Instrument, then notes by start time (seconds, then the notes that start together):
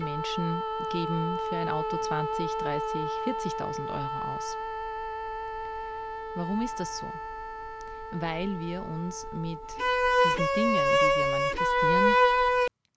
violin
0.00 A4
9.79 B4
10.37 C#5
11.56 B4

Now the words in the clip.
Menschen geben für ein Auto 20, 30, 40.000 Euro aus. Warum ist das so? Weil wir uns mit diesen Dingen, die wir manifestieren,